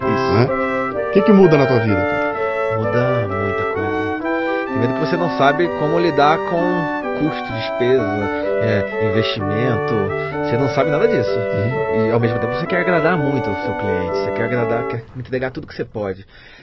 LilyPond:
<<
  \new Staff \with { instrumentName = "trumpet" } { \time 4/4 \tempo 4 = 128 c''4 e''4 d''4 g''4 | f''4 e''4 d''4 e''4 | fis''4 g''4 a''2 | ais''2 a''4 g''4~ |
g''4 fis''4 e''2 | d''4. e''8 fis''2 | e''2 d''4 e''4 | fis''2 e''2 | }
  \new Staff \with { instrumentName = "horn" } { \time 4/4 g'4 c''4 d''4 e''4 | d''4 cis''4 d''4 a'4~ | a'4 b'4 e''4 d''4~ | d''1 |
e''4. d''4. cis''4 | a'2 d''2~ | d''4 cis''4 b'4 a'4~ | a'4 b'2 a'8 g'8 | }
  \new Staff \with { instrumentName = "trombone" } { \time 4/4 e'4 g'4. a'8 ais'4 | a'2~ a'8 g'4. | fis'4 e'8 g'4. fis'4 | g'2 fis'4 g'8 fis'8 |
e'4 fis'8 a'8 b'4 a'8 g'8 | fis'4. g'8 a'4 b'4~ | b'4 a'4 fis'4 e'4 | d'2. cis'4 | }
  \new Staff \with { instrumentName = "tuba" } { \time 4/4 c4 c'4 ais8 gis8 cis'4 | d'4 a4 b4 cis'4 | dis'4 e'4 c'2 | b8 a8 g4 d'4 b4 |
cis'4 d'4 g4 a4 | d2 d'8 cis'8 b8 a8 | g4 a4 b4 cis'4 | d'8 cis'8 b8 a8 g4 a4 | }
>>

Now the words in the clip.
Isso. Né? O que, que muda na tua vida, cara? Muda muita coisa. Primeiro que você não sabe como lidar com custo, despesa, é, investimento, você não sabe nada disso. Uhum. E ao mesmo tempo você quer agradar muito o seu cliente, você quer agradar, quer entregar tudo que você pode